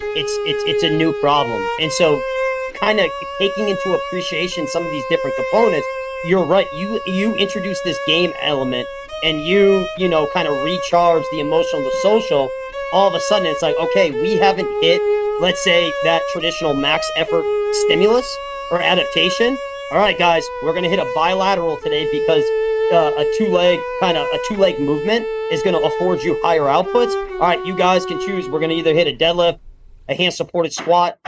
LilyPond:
\new Staff \with { instrumentName = "violin" } { \time 4/4 \tempo 4 = 66 gis'4. ais'8 c''4 cis''4~ | cis''4 c''2 cis''4~ | cis''2 dis''4 cis''4 | c''2 cis''4 b'8 a'8 |
gis'4 cis''4 dis''4 gis'4 | cis''2 b'2 | a'2 b'4 a'4~ | a'4. g'8 fis'2 | }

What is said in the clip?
it's it's it's a new problem. And so kind of taking into appreciation some of these different components, you're right. You you introduce this game element and you, you know, kind of recharge the emotional, the social all of a sudden it's like, okay, we haven't hit, let's say, that traditional max effort stimulus or adaptation. All right, guys, we're going to hit a bilateral today because uh, a two leg kind of a two leg movement is going to afford you higher outputs. All right, you guys can choose. We're going to either hit a deadlift, a hand supported squat.